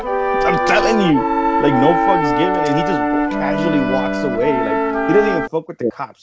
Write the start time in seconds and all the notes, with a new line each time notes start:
0.00 B3 D5 G5
0.06 G4
0.59 F4
1.12 C#4 E4 A4 A5
1.70 G5
2.21 D4 F#5
3.28 G3 B4 E5
4.40 A3 C#4 A4
4.93 G4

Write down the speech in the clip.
I'm telling you. Like no is given. And he just w- casually walks away. Like he doesn't even fuck with the cops.